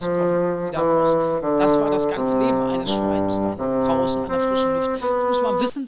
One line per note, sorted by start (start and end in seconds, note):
0.00 0.72 F3
0.74 1.41 E3
1.41 2.12 D3
2.14 2.84 C3
2.84 3.56 G2
3.57 4.28 C3
4.28 4.99 C4
5.00 5.70 B3